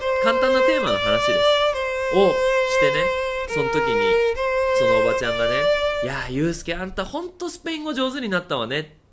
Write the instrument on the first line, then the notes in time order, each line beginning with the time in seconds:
violin
0.00 C5
0.86 D5
1.73 C5
3.47 A#4
4.35 C5
5.23 D5